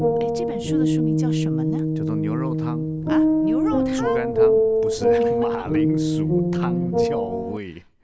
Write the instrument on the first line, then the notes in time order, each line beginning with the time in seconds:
tuba
0.00 A#3
0.65 D#3
3.06 D#4
3.71 C4
4.02 A#3
4.34 A3
5.00 A#3
5.66 D#3
6.29 F3
6.93 A#3